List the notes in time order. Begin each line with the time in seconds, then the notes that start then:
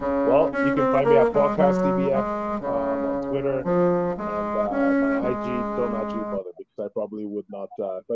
0.00 C#3
0.51 C#4
0.76 C4
1.04 A#3
1.33 G#3
1.57 F#3
2.13 G#3
2.60 C#3
3.64 F3
4.17 G#3
4.70 C#4
5.21 G#3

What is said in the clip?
Well, you can find me at Podcast CBF um, on Twitter. And uh, my IG, don't actually bother because I probably would not, uh, if I